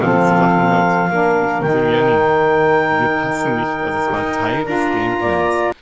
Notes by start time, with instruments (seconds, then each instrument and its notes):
0.00 double bass F3, saxophone C4 A4, clarinet F5
1.09 double bass A#3, saxophone D4 A#4
1.61 double bass D#3, saxophone D#4, clarinet G5
4.13 double bass D#4
4.65 double bass D4, saxophone F4, clarinet A#5
5.19 double bass A#3, saxophone D5